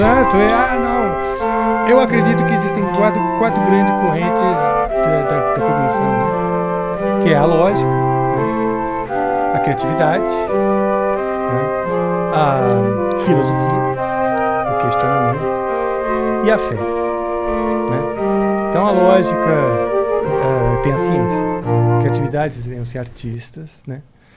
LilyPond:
<<
  \new Staff \with { instrumentName = "flute" } { \time 4/4 \tempo 4 = 86 c''8 d''8 e''4 f''4 g''4 | a''4 g''4 f''4 e''4 | f''8 g''8 d''2 c''4~ | c''4 f''4 e''4 d''4 |
dis''4 d''2 c''4 | g''4 f''4 dis''2 | d''2 dis''4 f''8 dis''8 | d''4 c''2 ais'4 | }
  \new Staff \with { instrumentName = "flute" } { \time 4/4 g'4 c''2.~ | c''4 b'4 c''8 d''8 e''8 d''8 | c''2 b'4 g'4 | a'4 g'4. a'8 b'4 |
c''2 b'4 g'4 | dis''4 d''4 c''2 | ais'2. c''4~ | c''8 ais'4. a'4 f'4 | }
  \new Staff \with { instrumentName = "saxophone" } { \time 4/4 e'8 f'8 g'4 a'4 g'4 | f'8 e'8 d'4 a'4 g'4 | a'2 g'8 f'8 e'4~ | e'4 d'4 e'8 f'8 g'4~ |
g'4 gis'4 g'8 f'8 dis'4 | c''8 ais'8 gis'4 g'4 fis'4 | f'2 g'4 f'4~ | f'8 g'16 gis'16 g'4 f'8 dis'8 d'4 | }
  \new Staff \with { instrumentName = "double bass" } { \time 4/4 c'2 a4 e4 | f4 g4 a8 b8 c'8 b8 | a8 g8 f4 g4 c4 | a4 b4 c'4 g4 |
c'4 f4 g4 c4 | c'4. b8 c'8 ais8 a4 | ais4 a4 g4 a4 | ais4 dis4 f4 ais,4 | }
>>